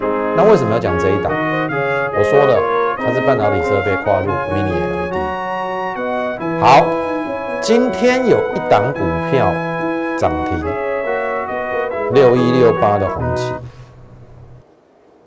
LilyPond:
<<
  \new Staff \with { instrumentName = "trumpet" } { \time 4/4 \tempo 4 = 141 gis'2 cis''4 dis''4 | f''4 dis''4 cis''4 dis''4 | f''4. fis''8 gis''2 | ais''2 fis''4 gis''4~ |
gis''2 fis''2~ | fis''4 gis''2. | fis''4 e''2 dis''4 | e''8 dis''8 cis''2 b'4 | }
  \new Staff \with { instrumentName = "horn" } { \time 4/4 dis'4 f'4 gis'4 ais'8 c''8 | cis''4 c''4 ais'4 gis'4~ | gis'4 cis''8 c''8 cis''2~ | cis''2 dis''4 b'4~ |
b'4 cis''2 b'4~ | b'1~ | b'4 cis''2 b'4~ | b'2~ b'8 ais'8 fis'4 | }
  \new Staff \with { instrumentName = "trombone" } { \time 4/4 c'2 cis'4 fis'4 | gis'4. fis'8 f'4 dis'4 | cis'8 c'8 cis'8 dis'8 f'8 fis'8 gis'4 | fis'2. e'4~ |
e'1 | dis'4 e'2. | fis'4 gis'4 fis'2 | e'8 fis'8 gis'4 fis'8. e'16 dis'4 | }
  \new Staff \with { instrumentName = "tuba" } { \time 4/4 gis4 f2 dis4 | cis4 gis4 ais4 c'4 | cis'2 cis8 dis8 f4 | fis2 b4 e4 |
e'8 dis'8 cis'8 b8 a8 fis8 b8 a8 | b4 e2 e'4 | dis'4 cis'4 ais4 b8 ais8 | gis8 fis8 e4 fis4 b,4 | }
>>